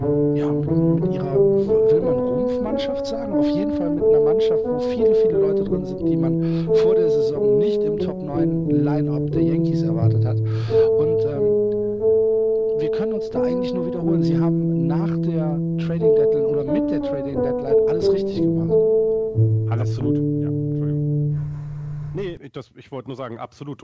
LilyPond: \new Staff \with { instrumentName = "tuba" } { \time 4/4 \tempo 4 = 90 d4 e8 fis8 g8 a8 b4 | cis'4 d'4 a4 b8 a8 | g8 fis8 e4 a4 gis4 | fis8 e8 d4 e4 a,4 |
a4 gis4 a2 | b4 e2. | a4 d'8 cis'8 b8 a8 g8 e8 | a4 a,4 d2 | }